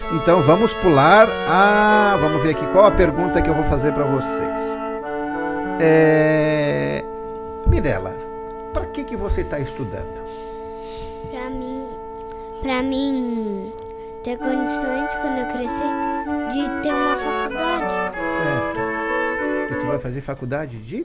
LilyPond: <<
  \new Staff \with { instrumentName = "flute" } { \time 4/4 \tempo 4 = 96 e''2 fis''8 e''8 d''4 | e''4 fis''4 e''2 | fis''2 e''2~ | e''1~ |
e''1~ | e''2. fis''4~ | fis''4 a''4 fis''2 | e''8 d''8 cis''8 d''8 cis''4 b'8 cis''16 d''16 | }
  \new Staff \with { instrumentName = "oboe" } { \time 4/4 cis''2. b'4 | a'1~ | a'1~ | a'1~ |
a'1~ | a'1~ | a'2. d''8 cis''8 | b'8 a'8 gis'4 a'2 | }
  \new Staff \with { instrumentName = "clarinet" } { \time 4/4 a'2 ais'4 fis'8 g'8 | fis'8 e'8 d'4 cis'2 | d'2 cis'2~ | cis'1~ |
cis'1~ | cis'2. d'4~ | d'4 e'4 d'8 e'8 fis'4 | b4 e'2 fis'8 d'8 | }
  \new Staff \with { instrumentName = "bassoon" } { \time 4/4 a2 fis4 b4 | cis'4 d'4 a2 | d8 e8 fis8 d8 a2~ | a1~ |
a1~ | a2. d'4~ | d'4 cis'4 d'8 cis'8 b8 a8 | gis8 fis8 e4 a8 b8 d'8 b8 | }
>>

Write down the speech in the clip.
Então vamos pular a. Vamos ver aqui qual a pergunta que eu vou fazer para vocês. É, Mirella, para que que você está estudando? Pra mim, pra mim ter condições quando eu crescer de ter uma faculdade. Certo. E tu vai fazer faculdade de?